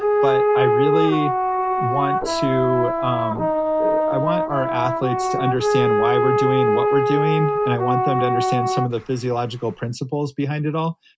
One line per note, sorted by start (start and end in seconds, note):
0.00 1.11 G#4
1.11 2.22 F#4
2.24 3.35 E4
3.38 4.48 D#4
4.48 5.02 E4
5.02 5.57 F#4
5.58 7.78 G#4
7.78 8.89 F#4